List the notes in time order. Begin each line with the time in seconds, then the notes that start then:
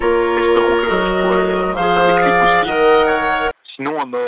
0.00 A#3 F4 A#4 C#5
0.86 F#3 F#4 D#5
1.75 F3 G#4 C5 F5
2.21 D5
2.63 D#3 A#4 D#5 F#5
3.06 C#5